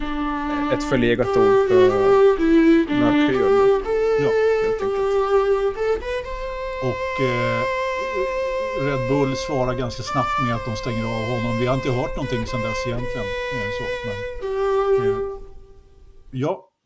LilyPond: \new Staff \with { instrumentName = "viola" } { \time 4/4 \tempo 4 = 125 d'2~ d'8 g'4 fis'8 | g'4 e'4 d'4 g'4 | a'2 g'2 | a'8 b'8 c''2.~ |
c''1~ | c''4 d''4 c''2~ | c''4. b'8 c''4 b'4~ | b'2 g'2 | }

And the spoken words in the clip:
eh, ett förlegat ord för mörkhyad då. Ja. Helt enkelt. Och eh, Red Bull svarar ganska snabbt med att de stänger av honom. Vi har inte hört någonting sedan dess egentligen. Eh, så, men, eh, ja,